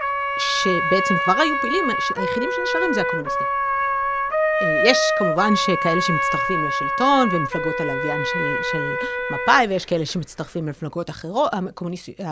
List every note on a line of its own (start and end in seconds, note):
0.00 2.14 C#5
2.16 3.23 B4
3.25 4.31 C#5
4.31 5.37 D#5
5.37 7.50 C#5
7.50 9.65 B4